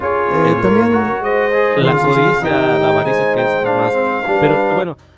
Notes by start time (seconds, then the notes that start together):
0.00 C#4 F4 G#4 C#5
0.30 C4
0.60 A#3 A#4
0.91 F#4
1.19 G#3 C5 D#5
1.52 G#4
1.82 C#3 F4 G#4 F5
2.41 D#3 D#4 G4 G5
3.01 G#3 C5 G#5
3.37 G5
3.63 D4 F5
3.93 C4
4.26 G3 D4 B4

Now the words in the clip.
Eh, el- también. la bueno, sí, sí. codicia, la avaricia que es, es más. Pero bueno,